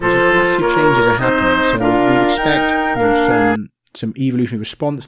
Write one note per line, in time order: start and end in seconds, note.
0.00 0.59 F3
0.00 1.18 F4
0.00 0.60 A4
0.00 0.61 C5
0.60 1.19 A#3
0.60 1.20 A#4
0.60 1.17 C#5
1.17 1.79 C4
1.17 1.77 D#4
1.17 1.79 C5
1.17 1.77 D#5
1.78 2.37 D4
1.78 2.37 F4
1.78 3.28 A#4
1.78 2.37 F5
2.37 2.97 D#4
2.37 2.95 G5
2.95 3.56 A#3
2.95 3.56 D4
2.95 3.54 F5
3.29 3.56 G#4